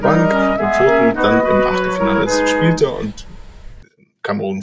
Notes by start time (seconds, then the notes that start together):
0.00 G3 D#4 A#4 D#5
0.29 C#4
0.57 G#3 B3 G#4 E5
0.84 A#3 C#4
1.12 B3 D#4 F#4 D#5
1.27 E4
1.41 F#4 B4
1.70 F#3 C#5
1.97 E4 A#4
2.24 G#3 D#4 G#4 B4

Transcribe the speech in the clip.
Bank, im vierten dann im Achtelfinale spielt er und Kamerun